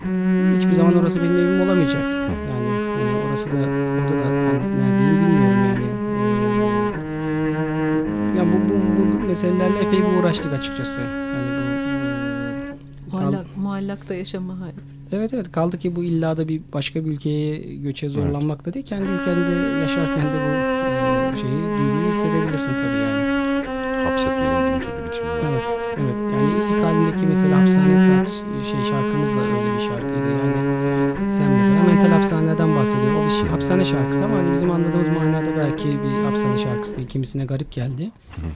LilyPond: \new Staff \with { instrumentName = "cello" } { \time 4/4 \tempo 4 = 52 fis4 cis'4 gis4 cis4 | g4 gis4 dis4 gis,4 | gis4 cis'2 cis4~ | cis1~ |
cis8 cis'4 c'4 gis4 cis'8~ | cis'8 c'4 ais4 gis4 fis8~ | fis8 gis4. cis4 g4 | gis4 cis4 dis4 gis4 | }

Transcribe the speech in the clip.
hiçbir zaman orası benim evim olamayacak. Hı hı. Yani hani orası da orada da ben neredeyim bilmiyorum yani. Ee, yani bu, bu, bu, bu meselelerle epey bir uğraştık açıkçası. Yani bu e, kal- Muallak, muallakta yaşama hali. Evet evet kaldı ki bu illa da bir başka bir ülkeye göçe zorlanmak da değil. Kendi ülkende yaşarken de bu e, şeyi duyguyu hissedebilirsin tabii yani. Hapsetmenin bin türlü biçimi var. Evet evet yani ilk albümdeki mesela hapishane tartış şey şarkımız da öyle bir şarkıydı. Yani sen mesela mental hapishanelerden bahsediyor. O bir şey- hapishane şarkısı ama hani bizim anladığımız manada belki bir hapishane şarkısı değil. Kimisine garip geldi.